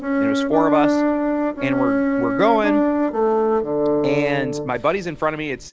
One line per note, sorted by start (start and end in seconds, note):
0.00 0.50 C#4
0.50 1.54 D4
1.55 2.59 C#4
2.62 3.12 D4
3.12 3.62 A3
3.62 4.67 D3